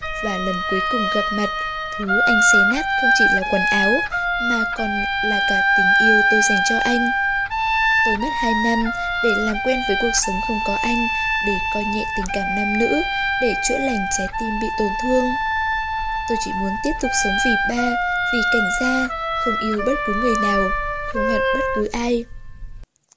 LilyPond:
\new Staff \with { instrumentName = "oboe" } { \time 4/4 \tempo 4 = 88 dis''2. f''4 | g''4 gis''4 f''4 g''4~ | g''2. a''4 | ais''4 f''4 g''4 a''4~ |
a''2 g''2~ | g''4 a''2.~ | a''4 g''4 f''2 | e''4 d''2 c''4 | }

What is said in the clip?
và lần cuối cùng gặp mặt, thứ anh xé nát không chỉ là quần áo mà còn là cả tình yêu tôi dành cho anh. Tôi mất 2 năm để làm quen với cuộc sống không có anh, để coi nhẹ tình cảm nam nữ, để chữa lành trái tim bị tổn thương. Tôi chỉ muốn tiếp tục sống vì ba, vì cảnh gia, không yêu bất cứ người nào, không hận bất cứ ai.